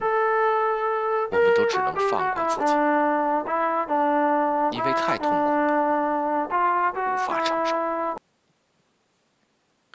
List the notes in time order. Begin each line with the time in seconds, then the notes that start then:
0.00 A4
1.32 A#4
1.72 F#4
1.95 G4
2.18 F#4
2.36 E4
2.59 D4
3.46 E4
3.87 D4
4.76 E4
5.20 D4
6.50 F4
6.94 F#4
7.30 E4